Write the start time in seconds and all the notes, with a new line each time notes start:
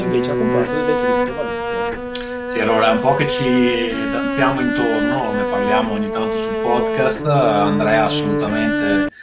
0.00 B2
0.66 B3
1.27 A#3
1.94 B3
3.91 C#4
4.56 D4
5.18 B3
5.85 A3
7.18 D3
8.50 D4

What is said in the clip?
invece ha comprato delle criptovalute. Sì, allora è un po' che ci danziamo intorno, ne parliamo ogni tanto sul podcast, Andrea assolutamente